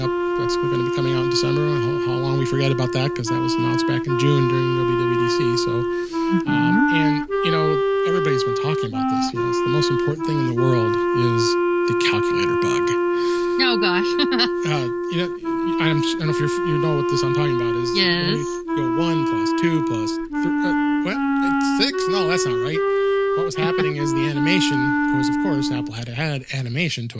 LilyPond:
\new Staff \with { instrumentName = "clarinet" } { \time 4/4 \tempo 4 = 74 f'1 | e'4 f'2~ f'8 e'8 | d'4 g'2 c'8 f'8~ | f'8 e'8 f'2.~ |
f'2. e'4 | f'2. e'4~ | e'4 d'4 cis'4 fis'4 | g'4 fis'8 e'8 d'2 | }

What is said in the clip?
up. That's going to be coming out in December. How, how long we forget about that because that was announced back in June during WWDC. So, um, and you know everybody's been talking about this. You know, it's the most important thing in the world is the calculator bug. Oh, gosh. Uh, you know, I'm, I don't know if you're, you know what this I'm talking about is. when you Yes. go one plus two three. uh, what? It's six? No, that's not right. What was happening is the animation, because of course Apple had to add animation to